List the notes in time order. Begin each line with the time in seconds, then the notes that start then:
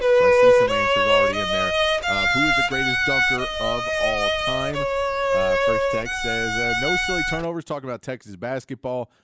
0.00 B4
0.67 C#5
1.33 D#5
2.02 F5
2.70 F#5
3.38 D#5
4.73 C#5
6.05 F#5